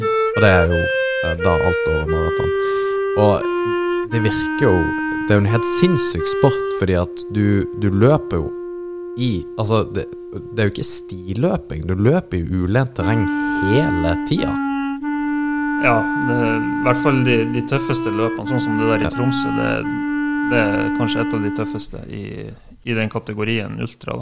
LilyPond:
\new Staff \with { instrumentName = "clarinet" } { \time 4/4 \tempo 4 = 88 a'8 ais'8 c''4 ais'4 g'4~ | g'4 f'4 dis'2 | f'4 g'4 f'2~ | f'1~ |
f'2. d'4~ | d'4 cis'4 d'2~ | d'2 e'4 d'4 | cis'4 d'2. | }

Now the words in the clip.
Og det er jo da alt over maraton. Og det virker jo Det er jo en helt sinnssyk sport, fordi at du, du løper jo i Altså, det, det er jo ikke stiløping. Du løper i ulendt terreng hele tida. Ja, det, i hvert fall de, de tøffeste løpene, sånn som det der i Tromsø, det, det er kanskje et av de tøffeste i, i den kategorien ultra.